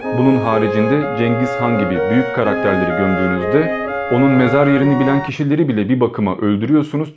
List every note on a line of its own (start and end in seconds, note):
0.00 0.50 C4
0.00 0.49 D#4
0.00 0.48 G#4
0.00 0.97 G#5
0.49 0.99 G#3
0.49 1.93 G#4
0.49 0.98 C5
0.98 1.71 C#4
0.98 2.43 C#5
0.98 1.92 F5
1.72 1.93 C4
1.92 2.41 A#3
1.92 2.42 A#4
1.92 2.40 F#5
2.43 2.87 C4
2.43 4.83 G#4
2.43 3.13 D#5
2.43 2.89 G#5
2.87 3.35 C#4
2.87 3.37 F5
3.13 3.36 C#5
3.36 3.61 G#3
3.36 3.60 C5
3.36 3.87 D#5
3.61 3.85 C4
3.61 3.84 D#5
3.84 4.34 C#4
3.84 5.28 C#5
3.84 4.81 F5
4.36 4.80 C#3
4.80 5.28 F#3
4.80 5.29 F#4
4.80 5.29 A#5